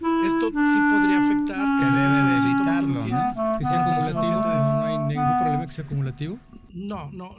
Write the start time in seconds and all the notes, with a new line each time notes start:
0.00 E4
0.51 D4
1.53 C#4
3.08 B3
3.34 A3
3.60 B3
4.12 A3
5.13 B3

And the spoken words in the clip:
Esto sí podría afectar. Que debe de evitarlo, ¿no? Que sea acumulativo. No, no hay ningún problema que sea acumulativo. No, no.